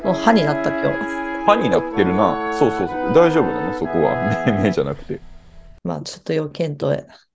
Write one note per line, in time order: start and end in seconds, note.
0.00 1.45 C#4
0.00 2.86 E4
0.00 1.91 G#4
0.00 0.95 E5
0.96 1.92 G#5
1.45 1.90 B3
1.90 2.85 A3
1.90 2.86 C#5
1.90 3.81 F#5
2.85 3.80 B3
2.85 3.81 D#4
2.85 3.32 B4
3.32 3.80 A4
3.81 4.79 E3
3.81 4.77 B3
3.81 4.78 G#4
3.81 4.76 E5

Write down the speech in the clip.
もう歯になった今日。歯になってるな。そうそうそう。大丈夫なの？そこは。目、目じゃなくて。まあちょっと要検討へ。